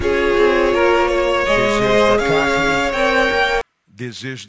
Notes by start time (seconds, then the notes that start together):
0.00 C#4 F4 G#4 C#5
0.37 C4
0.73 A#3 A#4
1.08 C#5
1.45 G#3 G#4 D#5
1.82 C5
2.18 C#4 C#5 F5
2.92 C4 A#4 G5
3.31 A#3